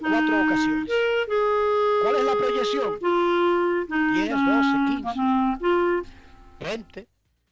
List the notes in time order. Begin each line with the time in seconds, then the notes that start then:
0.00 D#4
0.87 A#4
1.27 G#4
3.01 F4
3.87 D#4
4.27 C#4
5.02 A#3
5.14 C4
5.60 F4